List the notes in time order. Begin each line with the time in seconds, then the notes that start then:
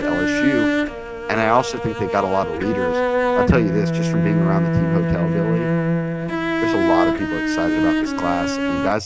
0.00 D4
0.87 A#3
2.62 B3
3.51 E3
6.28 E4
7.18 D#4
8.05 C#4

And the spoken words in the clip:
LSU. And I also think they got a lot of leaders. I'll tell you this, just from being around the team hotel, Billy, there's a lot of people excited about this class and guys